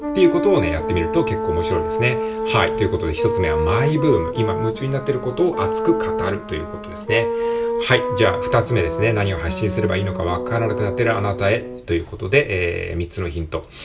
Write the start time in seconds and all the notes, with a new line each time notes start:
0.00 D4
0.77 A3
3.15 A#3
3.93 B3
4.33 A3
4.73 G#3
5.51 A3
6.29 G#3
7.06 A#3
7.87 B3
8.64 E3
9.46 F#3
10.24 B2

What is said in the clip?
っていうことをね、やってみると結構面白いですね。はい。ということで一つ目はマイブーム。今夢中になっていることを熱く語るということですね。はい。じゃあ、二つ目ですね。何を発信すればいいのかわからなくなっているあなたへということで、えー、三つのヒント。